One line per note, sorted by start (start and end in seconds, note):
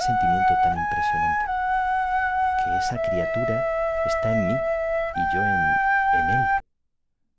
0.00 0.73 F#5
0.75 1.46 G#5
1.46 2.92 F#5
2.94 5.13 E5
5.13 6.59 G5